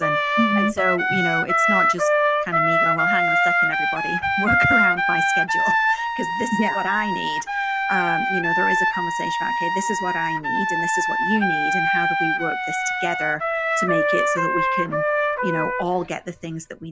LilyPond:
\new Staff \with { instrumentName = "trumpet" } { \time 4/4 \tempo 4 = 121 d''4. e''8 fis''4 e''4 | d''4 e''4 f''4. g''8 | gis''8 g''8 f''4 g''4 a''4 | ais''2. g''4~ |
g''4 a''4 ais''2~ | ais''4 a''2 g''4~ | g''4 fis''2 e''4 | d''4 c''4 d''4 b'4 | }